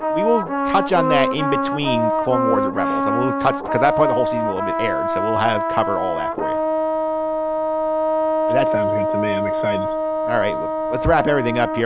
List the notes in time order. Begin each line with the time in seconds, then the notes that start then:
0.00 D#4
0.46 C#4
0.93 C4
1.36 C#4
1.84 D#4
2.29 C4
2.73 C#4
3.67 D#4
4.55 E4
6.39 D#4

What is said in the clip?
We will touch on that in between Clone Wars and Rebels. And we'll touch because that part of the whole season will have been aired, so we'll have covered all that for you. But That sounds good to me. I'm excited. all right. Let's wrap everything up here.